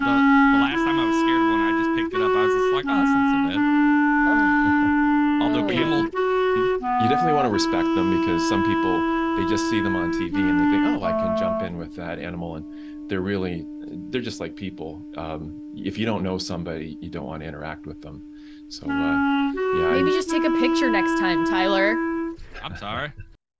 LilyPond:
\new Staff \with { instrumentName = "clarinet" } { \time 4/4 \tempo 4 = 86 cis'4 e'2 fis'4 | cis'4 d'2.~ | d'16 e'8 fis'4 b4 e'4~ e'16~ | e'2~ e'8. d'4 a16~ |
a8. d'2.~ d'16~ | d'1~ | d'2. cis'4 | fis'4 e'2. | }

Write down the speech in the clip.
The the last time I was scared of one, I just picked it up. I was just like, oh, that's not so bad. Although Oh. camel, you definitely want to respect them because some people they just see them on TV and they think, oh, I can jump in with that animal, and they're really they're just like people. Um, if you don't know somebody, you don't want to interact with them. So uh, yeah, Maybe I, just take a picture next time, Tyler. I'm sorry.